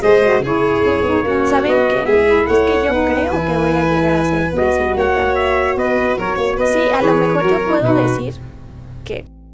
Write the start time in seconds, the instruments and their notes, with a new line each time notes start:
0.00 tuba G#3, saxophone G#4, violin C5, trumpet D#5
0.23 saxophone F#4
0.39 tuba C#3, saxophone E4, violin G#4
0.45 trumpet C#5
0.84 tuba C#4
1.01 tuba B3, saxophone D#4
1.23 tuba A#3, saxophone C#4, violin F#4
1.65 saxophone B3, tuba B3, trumpet D#5
2.05 tuba G#3, violin G#4, trumpet E5
2.25 saxophone E4
2.46 tuba A3, violin C#5, trumpet F#5
2.88 tuba B3, saxophone D#4, violin B4
3.29 tuba E3, saxophone E4, trumpet G#5
4.52 tuba B3, saxophone F#4, trumpet D#5
4.95 tuba A#3, violin C#5, trumpet F#5
5.35 trumpet E5
5.76 tuba B3, violin B4, trumpet D#5
6.18 tuba F#3, violin A#4, trumpet C#5
6.35 tuba A#3, violin C#5
6.56 tuba B3, violin B4, trumpet D#5
6.99 tuba E3, saxophone G#4, trumpet C#5
7.37 tuba F#3, saxophone F#4, violin A#4
7.63 saxophone E4
7.81 tuba B2, saxophone D#4, violin F#4, trumpet B4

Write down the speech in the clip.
dijera, ¿saben qué? Es que yo creo que voy a llegar a ser presidenta. Sí, a lo mejor yo puedo decir que